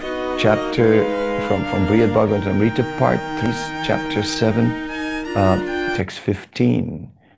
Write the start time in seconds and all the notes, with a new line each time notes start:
0.00 B3 D#4 F#4 D#5
0.40 A#3
0.76 G#3 B4 F5
1.48 A#3 D4 A#4
2.26 D#3 D#4 G5
4.50 D#4
4.88 G#5
5.24 D4 F4 A#5
5.66 G5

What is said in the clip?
chapter, from, from Brihad Bhagavatamrita, part 3, chapter 7, uh, text 15.